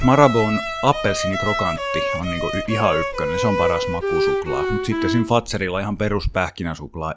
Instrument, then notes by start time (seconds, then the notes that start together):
violin
0.00 E5
0.91 D#5
1.32 E5
1.77 C#5
2.23 D#5
2.68 C#5
3.13 B4
4.00 G4
4.45 F#4
4.90 E4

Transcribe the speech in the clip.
Marabu on appelsinikrokantti, on niin kuin ihan ykkönen, se on paras makusuklaa. Mutta sitten siinä Fatserilla ihan peruspähkinäsuklaa